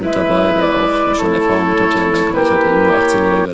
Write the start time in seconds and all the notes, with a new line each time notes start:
0.00 G#3 E4 B4 E5
0.61 D5
1.17 A3 A4 C#5
2.33 A#3 G4 B4
2.91 C#5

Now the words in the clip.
mit dabei, der auch schon Erfahrung mit hatte. Und dann war ich halt der junge 18-Jährige.